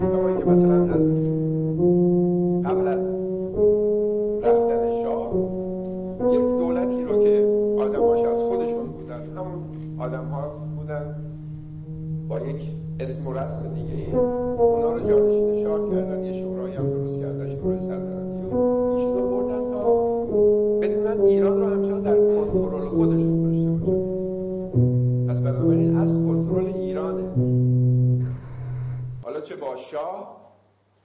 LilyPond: \new Staff \with { instrumentName = "tuba" } { \time 4/4 \tempo 4 = 68 fis8 f8 dis4 f4 fis4 | gis4 ais4 fis4 b4 | gis4 ais4 dis2~ | dis1 |
b8 ais8 gis4 fis4 cis4 | fis4 b4. ais8 gis4 | g4 gis8 fis8 e4 fis4 | b,4 e4 fis4 b,4 | }